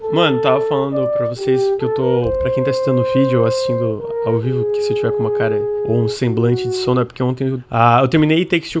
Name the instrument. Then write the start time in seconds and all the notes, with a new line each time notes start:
horn
0.00 A4
0.91 D5
1.36 G4
1.79 A4
2.01 A#4
2.21 C5
3.99 A#4
4.42 G#4
6.21 F#4